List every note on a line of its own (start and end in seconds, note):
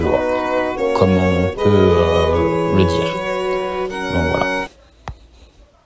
0.00 0.77 B3
0.00 0.75 D#4
0.00 1.55 F#4
0.00 0.77 B4
0.75 1.55 A#3
0.75 1.53 C#4
0.75 1.55 C#5
1.55 1.94 G#3
1.55 3.12 G#4
1.55 3.89 B4
1.55 2.33 D#5
1.94 2.32 F#3
2.33 3.11 E3
2.33 3.89 C#5
3.11 4.67 F#3
3.11 3.89 F#4
3.89 4.67 C#4
3.89 4.67 A#4
3.89 4.67 F#5